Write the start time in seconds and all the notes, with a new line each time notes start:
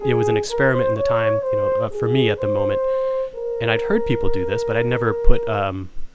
0.00 G#4
0.49 A#4
0.72 C5
0.96 C#5
1.42 C5
1.90 G#4
2.36 C5
3.33 A#4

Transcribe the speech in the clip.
It was an experiment in the time, you know, uh, for me at the moment. And I'd heard people do this, but I'd never put um,